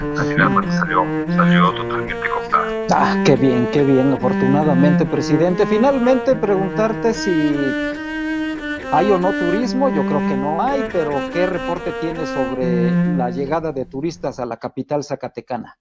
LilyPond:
\new Staff \with { instrumentName = "cello" } { \time 4/4 \tempo 4 = 143 d4 g8 f8 dis4 f4 | ais,4 ais4 a4 g4 | a4 ais4 g4 f4 | dis4 gis4 ais4 dis4~ |
dis4 dis'4 d'4 dis'4~ | dis'8 d'8 c'4 d'4 g4~ | g4. a8 ais8 c'8 d'8 c'8 | ais4 c'4 f2 | }